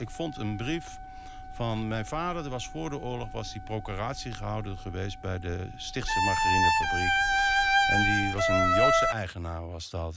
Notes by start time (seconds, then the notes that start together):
0.00 F#5
6.07 A5
6.82 G5
8.38 E5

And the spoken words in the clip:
ik vond een brief van mijn vader. Er was voor de oorlog was die procuratie gehouden geweest... bij de Stichtse margarinefabriek. En die was een Joodse eigenaar, was dat.